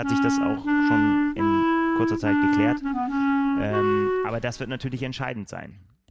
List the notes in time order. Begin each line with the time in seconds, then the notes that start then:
0.00 C#4
0.63 D4
1.35 E4
2.20 D4
2.80 C#4
2.93 B3
3.07 C#4
3.69 F#4